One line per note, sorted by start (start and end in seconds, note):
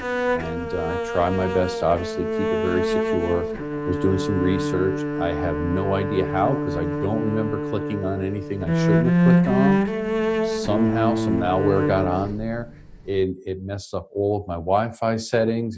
0.00 0.39 B3
0.41 1.96 A#3
1.96 3.54 A3
3.58 8.66 D3
8.66 9.05 E3
9.05 9.44 F3
9.47 9.86 G3
9.86 10.65 A3
10.67 11.44 A2
11.44 12.23 D3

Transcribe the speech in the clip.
and uh, I try my best to obviously keep it very secure. I was doing some research. I have no idea how because I don't remember clicking on anything I shouldn't have clicked on. Somehow, some malware got on there. It, it messed up all of my Wi-Fi settings.